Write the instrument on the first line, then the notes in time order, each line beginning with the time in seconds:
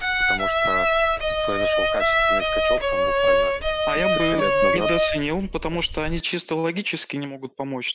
violin
0.00 F#5
0.38 E5
1.20 D#5
2.00 E5
2.39 D#5
2.80 C#5
3.61 D#5
4.38 C#5
4.80 D#5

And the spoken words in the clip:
потому что тут произошел качественный скачок, там буквально А я бы недооценил, потому что они чисто логически не могут помочь.